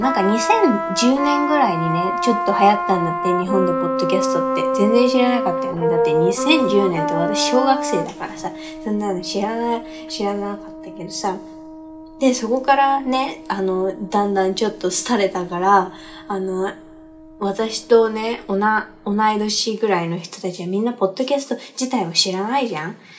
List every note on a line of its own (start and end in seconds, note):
0.00 1.15 E4
1.16 3.46 F4
3.46 5.76 C4
5.77 6.34 A#3
6.34 6.92 C4
6.95 8.08 D4
8.08 19.61 D#4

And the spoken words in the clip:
なんか2010年ぐらいにね、ちょっと流行ったんだって、日本でポッドキャストって。全然知らなかったよね。だって2010年って私小学生だからさ、そんなの知らな、知らなかったけどさ。で、そこからね、あの、だんだんちょっと廃れたから、あの、私とね、同い年ぐらいの人たちはみんなポッドキャスト自体を知らないじゃん。